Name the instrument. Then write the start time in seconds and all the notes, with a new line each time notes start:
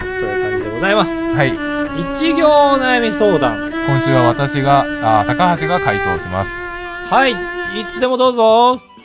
cello
0.00 F#4
0.63 E4
1.55 D4
1.87 C#4
2.49 D4
3.71 E4
4.32 D4
5.57 G4
6.17 F4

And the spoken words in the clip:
という感じでございます。はい。一行お悩み相談。今週は私があ高橋が回答します。はい。いつでもどうぞ。